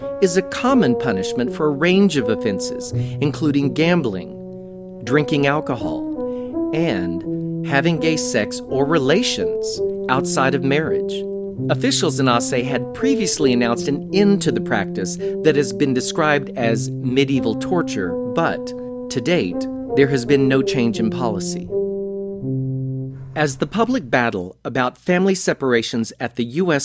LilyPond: \new Staff \with { instrumentName = "tuba" } { \time 4/4 \tempo 4 = 83 cis'4 ais4 fis4 b4 | b,4 fis2 b8 cis'8 | dis'8 b8 e'4 e4 b4 | c'8 b8 a8 g8 f4 g4 |
c4 c'8 b8 a8 g8 f8 e8 | f4 g2 c4 | c'4 b2 c'8 ais8 | gis8 g8 f4 g4 c4 | }